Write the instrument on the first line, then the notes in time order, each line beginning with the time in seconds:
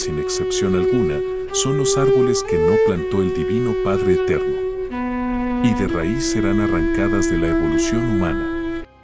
viola
0.00 F#4
1.49 G4
2.45 A4
2.96 F#4
4.90 B3
5.88 E4